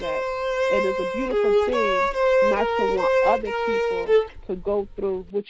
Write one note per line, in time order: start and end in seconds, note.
0.00 1.29 C5
1.31 1.72 G#4
1.72 2.13 C#5
2.13 2.55 C5
2.55 2.97 A#4
2.97 3.40 C5
3.45 4.06 A#4
4.06 4.27 A4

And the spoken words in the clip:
that. And it's a beautiful thing not to want other people to go through what